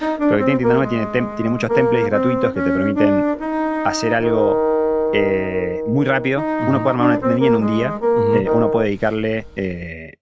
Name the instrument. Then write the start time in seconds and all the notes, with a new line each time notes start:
bassoon
0.00 D#4
0.18 D4
0.38 C4
0.62 A#3
0.81 G#3
1.67 A#3
2.10 C4
2.54 C#4
2.94 D4
3.39 D#4
4.19 D#3
6.35 D#4
6.98 D4
7.21 C4
7.39 A#3
7.59 G#3
8.00 A#3
8.44 D#3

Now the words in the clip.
Pero lo que tiene Tienda Nueva tiene, tiene muchos templates gratuitos que te permiten hacer algo eh, muy rápido. Uno puede armar una tienda en un día. uno puede dedicarle